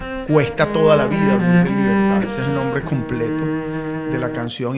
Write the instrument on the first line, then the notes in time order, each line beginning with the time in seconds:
cello
0.00 C4
0.29 A#3
0.60 G#3
1.12 G3
1.39 F3
1.66 G3
2.24 A#3
2.82 D#3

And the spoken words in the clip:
cuesta toda la vida vivir en libertad. Ese es el nombre completo de la canción